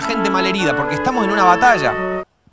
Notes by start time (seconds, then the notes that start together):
0.00 A3 C#4 E4 A4
0.57 D3 D4 F#4
0.82 G#4 B4
1.09 A3 E4 A4 C#5
1.67 G#3 F#4 D#5
1.96 F#3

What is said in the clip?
gente malherida porque estamos en una batalla.